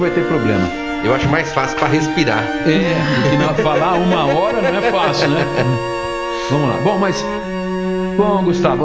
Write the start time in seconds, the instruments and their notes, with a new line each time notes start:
0.00 viola A#3, cello D4, violin F4 F5
0.37 viola C4
0.69 cello A#3, viola D4, violin A#4
1.40 viola D#4, cello D#4, violin G5
2.14 cello D4
2.82 cello C4, violin C5 A5
3.54 cello A#3, viola F4, violin C#5 A#5
3.89 cello A3, violin D#5
4.24 cello A#3, violin C#5
7.06 cello G#3
7.42 cello F#3, viola F#4
8.48 viola F4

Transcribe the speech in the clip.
vai ter problema. Eu acho mais fácil para respirar. É, porque não, falar uma hora não é fácil, né? Vamos lá. Bom, mas bom, Gustavo,